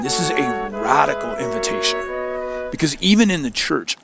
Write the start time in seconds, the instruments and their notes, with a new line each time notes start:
0.00 bassoon A3, clarinet F#4, oboe C#5, flute F#5
0.69 bassoon G#3, clarinet G#4, oboe B4, flute E5
1.36 bassoon A#3, clarinet F#4, oboe C#5
2.05 bassoon B3, flute D#5
2.39 oboe B4